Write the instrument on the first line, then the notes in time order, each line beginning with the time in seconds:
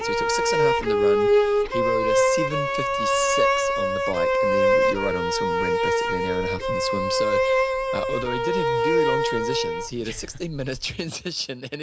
violin
0.00 A#4
0.84 G#4
1.70 C5
2.50 C#5
4.13 C5
4.94 A#4
6.60 C5
8.24 A#4